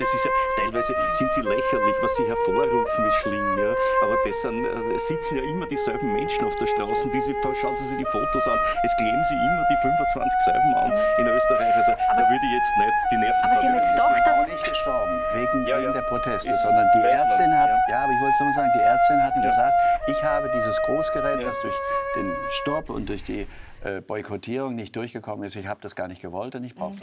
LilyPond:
\new Staff \with { instrumentName = "flute" } { \time 4/4 \tempo 4 = 84 c''4 dis''4 c''4 ais'4 | dis''8 cis''8 c''4 ais'2 | gis'2.~ gis'16 dis''8.~ | dis''16 f''2 fis''4 dis''8.~ |
dis''16 f''8 fis''8 gis''4 fis''4 f''8.~ | f''16 dis''2~ dis''8. f''4 | fis''4 gis''4 f''4 fis''8 f''8 | dis''2 cis''2 | }